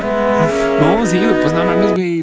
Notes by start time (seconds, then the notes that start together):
0.00 G#3 B3 G#4 E5
0.49 A#3 C#4
0.98 B3 D#4 F#4 D#5
1.50 E4 G#4